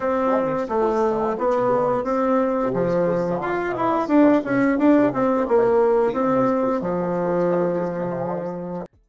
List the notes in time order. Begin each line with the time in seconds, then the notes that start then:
0.00 C4
0.68 A3
1.38 B3
2.04 C4
2.73 F3
3.41 F4
3.76 E4
4.08 D4
4.44 C#4
4.78 D4
5.13 C4
5.47 A#3
6.12 C4
6.81 F3